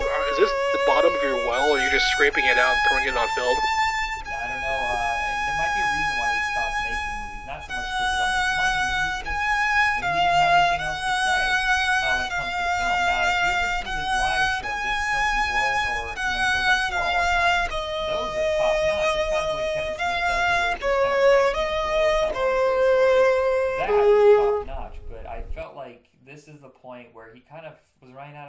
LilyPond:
\new Staff \with { instrumentName = "violin" } { \time 4/4 \tempo 4 = 78 cis''2 fis''4 gis''4 | a''4. gis''2~ gis''8~ | gis''2 fis''2 | gis''4 f''4 fis''2 |
f''2 fis''4 gis''4~ | gis''4 fis''4 f''4 dis''4~ | dis''2 f''4 cis''4 | dis''4 c''2 gis'4 | }